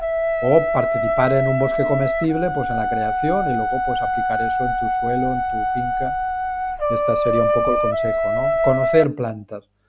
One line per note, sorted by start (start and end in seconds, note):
0.00 2.26 E5
2.27 6.79 F#5
6.79 7.91 D5
7.91 9.04 E5